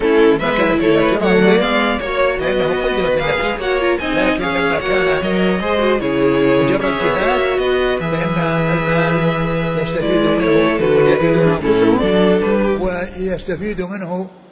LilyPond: <<
  \new Staff \with { instrumentName = "violin" } { \time 4/4 \tempo 4 = 150 a'4 e''4 cis''4 fis''4 | f''4 cis''4 dis''2 | f''4 fis''8 ais''8 gis''4 f''4 | fis''4 dis''2 cis''4~ |
cis''4 e''2 dis''4 | e''1~ | e''4 d''4 cis''4 b'4~ | b'4 a'4 d''4 b'4 | }
  \new Staff \with { instrumentName = "violin" } { \time 4/4 e'4 b'4 a'8 b'8 cis''8 d''8~ | d''4 cis''4 b'2~ | b'4 cis''4 dis''4 cis''4~ | cis''2 c''4 gis'4~ |
gis'4 cis''2 b'4~ | b'1~ | b'2 a'2 | gis'4 e'4 a'4. g'8 | }
  \new Staff \with { instrumentName = "viola" } { \time 4/4 cis'4 b8 e'4. a4 | b4 fis'2. | gis'4 fis'8 f'8 dis'4 gis'4 | fis'4 ais'4 gis'8 fis'8 e'4~ |
e'4 gis'4 fis'2 | gis'1~ | gis'4 e'2 fis'4 | e'8 d'8 cis'4 d'2 | }
  \new Staff \with { instrumentName = "cello" } { \time 4/4 a4 gis4 a4 fis4 | gis4 ais4 b2 | ais8 gis8 ais4 c'4 cis'4 | ais4 fis4 gis4 cis4~ |
cis4 cis'8 b8 ais4 b4 | e1~ | e4 gis4 a4 d4 | e4 a,4 fis4 g4 | }
>>